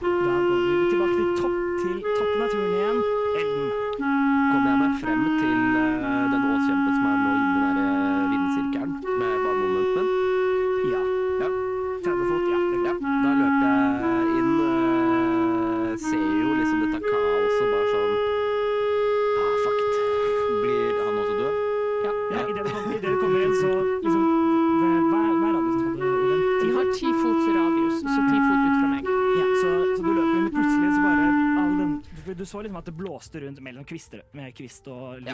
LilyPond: \new Staff \with { instrumentName = "clarinet" } { \time 4/4 \tempo 4 = 60 f'2 gis'2 | cis'4 dis'4 cis'2~ | cis'4 fis'2. | f'4 cis'4 e'2 |
dis'4 gis'2.~ | gis'2. fis'4 | e'2 fis'4 e'4 | cis'4 fis'4 e'8 d'4. | }